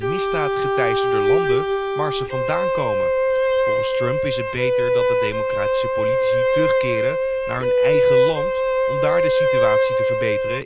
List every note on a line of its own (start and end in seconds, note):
0.00 2.28 G4
2.29 4.56 C5
4.56 5.31 B4
5.31 7.59 C5
7.61 8.33 B4
8.33 10.61 C5